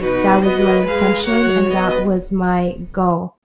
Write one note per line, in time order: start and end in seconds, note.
0.00 0.42 B2
0.00 0.42 D#4
0.00 0.42 F#4
0.00 0.42 B4
0.42 0.62 B3
0.42 0.83 F#4
0.42 1.24 B4
0.42 0.83 D#5
0.62 0.83 A#3
0.83 1.24 G#3
0.83 1.26 G#4
0.83 1.23 F5
1.23 1.45 A#3
1.23 2.10 F#4
1.23 1.87 C#5
1.23 1.64 F#5
1.45 1.66 F#3
1.69 2.11 B3
1.69 2.11 D#5
1.89 2.10 B4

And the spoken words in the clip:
that was my intention and that was my goal.